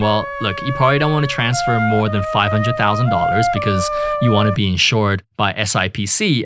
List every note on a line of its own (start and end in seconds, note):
0.00 1.51 C#5
1.51 2.02 F5
2.03 3.05 D#5
3.05 3.54 F5
3.54 4.56 D5